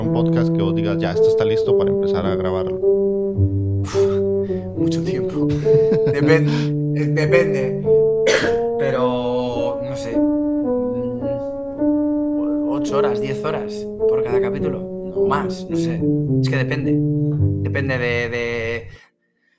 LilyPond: \new Staff \with { instrumentName = "tuba" } { \time 4/4 \tempo 4 = 107 e2 a4 g4 | fis4 g4 g,4 g4 | fis8 e8 fis8 d8 a4 d4~ | d4 g4 a4 ais4 |
b4 cis'4 d'4 b4 | cis'4 d'2 gis4~ | gis4 a8 g8 fis4 g8 fis8 | e8 d8 c4 d4 g,4 | }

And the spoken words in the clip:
un podcast que vos digas ya esto está listo para empezar a grabarlo mucho tiempo. Depende depende. Pero no sé mm, 8 horas, 10 horas por cada capítulo. No más, no sé. Es que depende. Depende de,